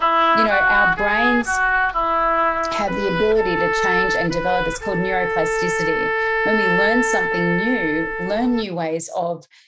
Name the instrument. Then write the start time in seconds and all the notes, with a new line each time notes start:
oboe
0.00 E4
0.49 F#4
0.96 G#4
1.45 F#4
1.93 E4
2.86 B4
3.37 A4
4.29 B4
4.80 A4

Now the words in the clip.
you know, our brains have the ability to change and develop. It's called neuroplasticity. When we learn something new, learn new ways of